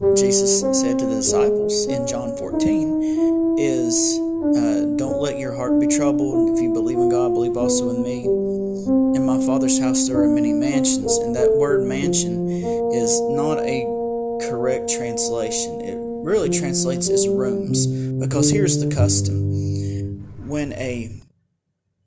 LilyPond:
\new Staff \with { instrumentName = "tuba" } { \time 4/4 \tempo 4 = 95 g4 c'4 gis4 cis'4 | dis'4 e'2 d'4 | cis'4 d'4 e'4 f'4 | b4 g4 c'2 |
d'4 c'8 ais8 a8 g8 f4 | ais1~ | ais2 f4 g4 | c4 d4 g,2 | }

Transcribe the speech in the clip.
Jesus said to the disciples in John 14 is uh, don't let your heart be troubled. If you believe in God, believe also in me. In my father's house there are many mansions, and that word mansion is not a correct translation. It really translates as rooms because here's the custom. When a